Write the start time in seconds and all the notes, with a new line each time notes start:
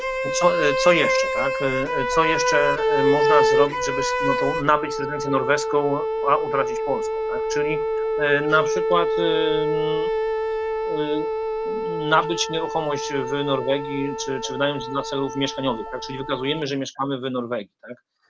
0.00 C5
1.86 B4
2.77 A4
3.71 B4
4.64 A4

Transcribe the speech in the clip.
Co, co jeszcze, tak? Co jeszcze można zrobić, żeby no, to nabyć rezydencję norweską, a utracić polską, tak? Czyli na przykład nabyć nieruchomość w Norwegii, czy, czy wynająć dla celów mieszkaniowych, tak? Czyli wykazujemy, że mieszkamy w Norwegii, tak?